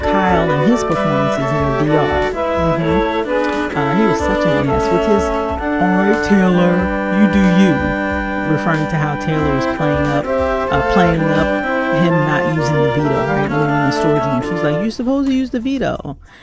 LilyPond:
<<
  \new Staff \with { instrumentName = "clarinet" } { \time 4/4 \tempo 4 = 129 d''2 e''2 | d''4 e''4 cis''4 b'4 | a'4 d''4 e''2 | fis''2 g''2~ |
g''1~ | g''2 e''4 f''4 | g''2 a''4 d''4 | e''8 f''16 g''16 f''4 e''4 d''4 | }
  \new Staff \with { instrumentName = "saxophone" } { \time 4/4 a'4 b'8 d''4. cis''4 | a'4 b'4 a'4 gis'4 | a'4. gis'8 a'2~ | a'2 b'2~ |
b'1 | c''4 d''4 c''2 | b'4 c''2 ais'4~ | ais'4 a'2. | }
  \new Staff \with { instrumentName = "cello" } { \time 4/4 fis'2 b'4 a'8 g'8 | fis'4 e'2 d'4 | e'4 d'4 cis'2 | d'1~ |
d'1 | e'4 d'4 g'4 a'4 | d'4 e'4 f'2 | g'4 cis'8 d'4 cis'8 f'4 | }
  \new Staff \with { instrumentName = "bassoon" } { \time 4/4 d'8 cis'8 b8 a8 g4 a4 | d4 gis4 a4 b4 | cis'4 b4 a2 | d'4 d4 g2~ |
g1 | c'4 b4 c'4 a4 | g4 c'4 f4 ais4 | a8 g8 a2 d4 | }
>>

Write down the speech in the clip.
Kyle and his performances in the DR. Mm-hmm. Uh, he was such an ass with his, all right, Taylor, you do you, referring to how Taylor was playing up, uh, playing up him not using the veto, right? When they were in the storage room, she's like, You're supposed to use the veto.